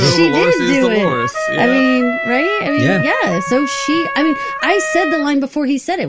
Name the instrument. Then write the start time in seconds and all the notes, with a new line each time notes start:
trumpet
0.00 B4
1.00 C#5
1.34 D#5
1.99 E5
2.65 D#5
3.30 C#5
4.58 D#5